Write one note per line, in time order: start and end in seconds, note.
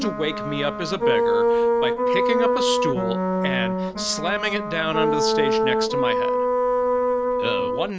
0.00 0.98 G#3
0.99 1.95 A#3
1.95 2.94 B3
2.94 3.92 F#3
3.94 4.91 G#3
4.91 5.88 A3
5.88 7.85 B3